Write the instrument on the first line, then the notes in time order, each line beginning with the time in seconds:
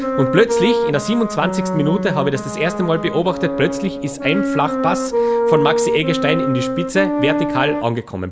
bassoon
0.00 C4
0.47 A#3
0.92 G#3
1.40 F#3
2.32 G#3
3.22 C#3
4.18 C#4
4.64 C4
5.10 A#3
6.00 C4
6.93 D4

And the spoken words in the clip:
Und plötzlich, in der 27. Minute, habe ich das das erste Mal beobachtet, plötzlich ist ein Flachpass von Maxi Eggestein in die Spitze vertikal angekommen.